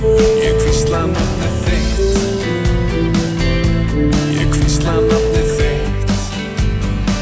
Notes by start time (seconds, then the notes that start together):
0.00 A3
0.99 F#3
1.95 G3
2.46 F3
2.92 E3
3.93 D3
4.91 A3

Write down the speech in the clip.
Ég kvísla nafnið þitt. Ég kvísla nafnið þitt.